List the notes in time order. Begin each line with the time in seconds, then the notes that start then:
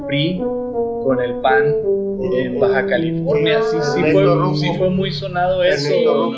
0.00 C#4
0.39 B3
0.73 A#3
1.09 B3
1.47 A3
1.83 G3
2.22 F#3
2.60 G3
2.94 E3
3.28 A3
4.02 D3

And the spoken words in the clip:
PRI con el PAN en Baja California. Sí, Sí, fue, Rufo. sí fue muy sonado eso.